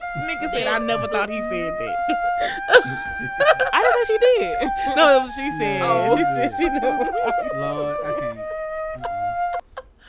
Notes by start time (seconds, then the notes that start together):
0.00 F5
0.62 D5
1.25 D#5
1.86 F5
2.47 G5
4.35 F5
4.63 G5
5.26 G#5
5.88 F5
6.51 G5
7.12 F5
7.41 D#5
7.71 D5
8.35 D#5
8.99 F5